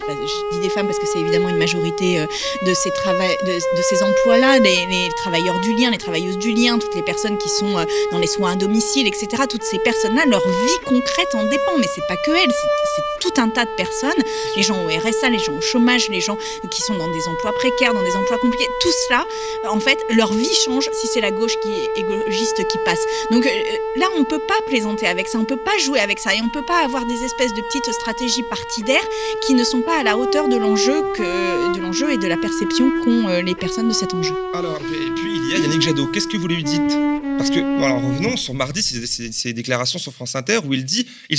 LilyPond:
\new Staff \with { instrumentName = "violin" } { \time 4/4 \tempo 4 = 50 gis'2 cis''4 c''4 | ais'4 gis'2. | a'8 b'8 cis''4 d''4 a'4~ | a'2 b'2 |
a'1~ | a'2 ais'2 | a'4 g'4 f'8 e'4. | fis'4 e'4. d'8 cis'4 | }